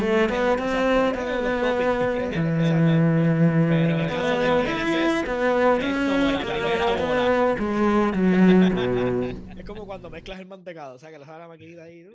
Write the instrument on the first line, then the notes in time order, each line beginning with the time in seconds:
cello
0.00 A3
0.29 B3
0.58 C4
1.14 B3
2.35 E3
4.08 B3
4.65 E4
5.26 B3
5.81 C#4
6.42 A#3
6.98 B3
7.59 G#3
8.13 F#3
8.73 B2